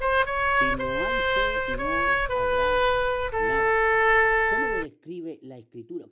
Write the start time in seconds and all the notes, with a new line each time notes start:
0.00 C5
0.25 C#5
0.78 C5
1.77 C#5
2.29 B4
3.32 A4